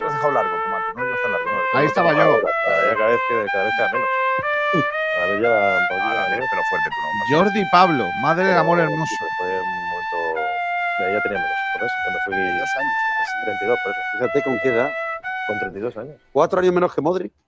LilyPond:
\new Staff \with { instrumentName = "trumpet" } { \time 4/4 \tempo 4 = 122 a'2 b'4 c''4 | d''4 e''4 c''4 g''4 | c''4 d''4 dis''4 f''4 | g''4 a''4 ais''4 g''4~ |
g''4 a''2.~ | a''4 f''2 g''4 | fis''4 g''4 a''4 fis''4~ | fis''4 e''2 fis''4 | }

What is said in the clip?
Lo has ¿eh? dejado largo, como antes, no lo llevas tan largo. Ahí estaba yo. Ya cada vez, que- cada vez queda menos. Cada vez lleva un poquito tienes ¿no? pelo fuerte tú, ¿no? Jordi Pablo, madre del Pero amor hermoso. sí, Fue un momento. Mira, ya tenía menos, ¿lo ves? Ya me fui. Dos años, ¿eh, presidente? 32, por eso. Fíjate con qué edad. Con 32 años. Cuatro años menos que Modric